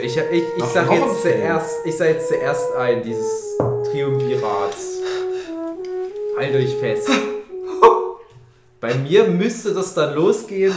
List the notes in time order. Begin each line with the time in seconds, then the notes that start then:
0.00 A#4
2.04 B4
3.06 A4
3.40 G#4
4.76 F#4
5.44 E4
5.75 F#4
6.09 G#4
7.49 F#4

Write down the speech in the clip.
Ich, ich, ich, Noch- sag jetzt zuerst, ich sag jetzt zuerst ein, dieses Triumvirats. Halt euch fest. Bei mir müsste das dann losgehen.